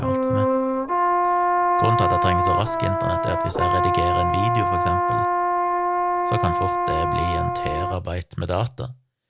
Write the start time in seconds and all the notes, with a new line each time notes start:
0.00 C4
0.88 F4
2.64 E4
3.58 F4